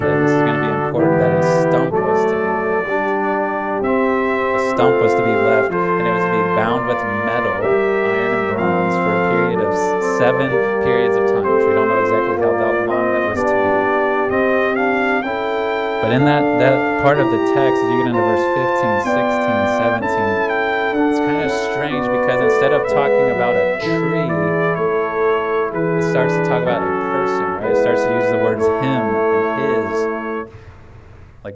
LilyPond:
<<
  \new Staff \with { instrumentName = "trumpet" } { \time 4/4 \tempo 4 = 63 a'4 g'4 d''2 | e''4 f''4 c''4 d''4 | e''4 f''4 d''2 | c''4 d''8 dis''8 d''4 dis''8 f''8 |
g''4 f''4 ais''4 a''4 | g''4 a''8 g''8 fis''4 d''4 | e''4. d''8 cis''4 b'4 | a'4 b'4 cis''2 | }
  \new Staff \with { instrumentName = "horn" } { \time 4/4 fis'4 e'4 a'4 g'4~ | g'4 f'8 g'8 a'4 ais'4~ | ais'4. a'4. g'4~ | g'8 f'4. g'2 |
a'2 g'4 c''4 | d''4 a'2 b'4~ | b'4 a'8 gis'8 a'4 gis'4 | fis'4 e'2. | }
  \new Staff \with { instrumentName = "trombone" } { \time 4/4 d'4 b4 a4 d'4 | c'2 f'2 | g'4 c'4 d'8 c'8 ais4 | c'4 ais8 c'8 d'4 c'8 d'8 |
e'4 d'4 g'4 f'4~ | f'4 e'4 d'8 e'8 fis'4 | b4 e'2~ e'8 d'8 | cis'4 b4 a2 | }
  \new Staff \with { instrumentName = "tuba" } { \time 4/4 d4 e4 fis4 g4 | c'4 a4 f4 ais4 | g4 f4 fis4 g4 | a4 ais4 b4 c'4 |
cis'4 d'4 e'4 f'4 | b4 cis'4 d'8 cis'8 b8 a8 | gis8 fis8 e4 a4 e4 | fis4 gis4 a2 | }
>>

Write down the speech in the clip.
that, and this is going to be important, that a stump was to be left. A stump was to be left, and it was to be bound with metal, iron and bronze, for a period of seven periods of time, which we don't know exactly how long that was to be. But in that, that part of the text, as you get into verse 15, 16, 17, it's kind of strange because instead of talking about a tree, it starts to talk about a person, right? It starts to use the words him and his. Like